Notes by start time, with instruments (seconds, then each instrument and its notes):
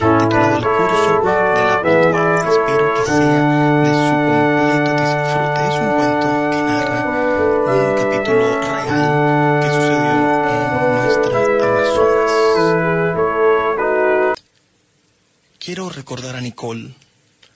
0.00 tuba A2, trombone C#4, horn E4, trumpet A4
0.30 trombone D4, trumpet B4
0.60 tuba A3, trombone E4, horn A4, trumpet C#5
0.89 tuba G#3
1.22 tuba F#3, trombone F#4, trumpet D5
1.82 tuba E3, trombone B3, horn G#4, trumpet E5
2.12 trombone E4, trumpet D5
2.44 tuba A3, horn A4, trumpet C#5
3.05 tuba D3, trombone D4, trumpet F#5
5.83 tuba D4
6.74 tuba C#4
7.04 tuba B3, horn B4
7.36 tuba A3
7.66 tuba G3, trumpet E5
8.24 tuba A3, trombone C#4, horn A4
8.88 tuba D3, trombone D4, trumpet F#5
10.10 tuba D4
10.41 tuba C#4
10.72 tuba B3, horn B4
11.04 tuba A3
11.31 tuba G#3, trombone E4, trumpet E5
11.61 trumpet D5
11.94 tuba A3, trumpet C#5
12.26 horn A4
12.54 tuba E3, trumpet B4
12.83 horn G#4
13.14 tuba A3, horn A4, trumpet C#5
13.77 trombone D#4, horn F#4, trumpet B4